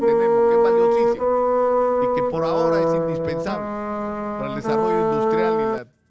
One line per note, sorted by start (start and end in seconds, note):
0.00 1.15 A#3
1.17 2.31 B3
2.31 3.46 E3
3.46 4.61 G#3
4.62 5.77 A3